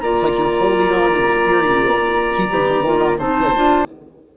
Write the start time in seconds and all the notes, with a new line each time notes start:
0.00 A#3 F4 D5 A#5
2.49 B3 G4
2.85 A#3 F4
3.18 C4 D#4 C5 A5
3.55 D4 F4